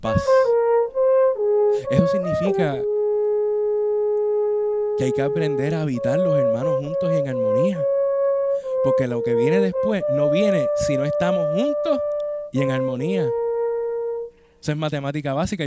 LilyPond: \new Staff \with { instrumentName = "horn" } { \time 4/4 \tempo 4 = 134 cis''8 c''8 ais'4 c''4 gis'4 | cis''4 dis''8 g'8 gis'2~ | gis'1~ | gis'4~ gis'16 cis''4. c''8 cis''8.~ |
cis''16 c''4 cis''2 c''8.~ | c''16 ais'4. c''8 d''4.~ d''16~ | d''1 | c''4 ais'2. | }